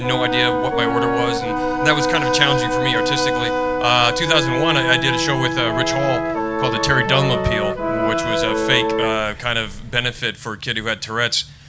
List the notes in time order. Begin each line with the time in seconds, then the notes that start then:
0.00 B3 D#4 B4 F#5
0.69 A#3 C#4 C#5
1.40 B3 D#4 B4
4.21 E3 E4 G#5
5.64 G#4 E5
6.34 A3 A4 C#5
6.69 G#3
7.04 F#3 F#4 D#5
7.75 G#3 E4 B4 E5
8.10 E3
8.44 A3 C#5
8.81 A4